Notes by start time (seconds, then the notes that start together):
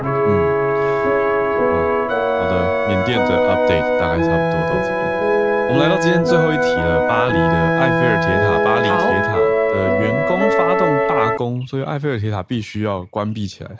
0.00 C#3 E4 G#4 C#5
1.03 C#4
1.58 B3
2.08 A#3 C#5 F#5
3.12 B3 D#4 B4
4.15 E3 E4 G#5
4.71 F#3
5.19 G#3
5.71 E3
6.23 B3 F#5
6.75 D#4
7.27 E3 E4 G#5
8.30 G#3
9.33 A3 C#5 E5
9.86 B3
10.37 C#4 A4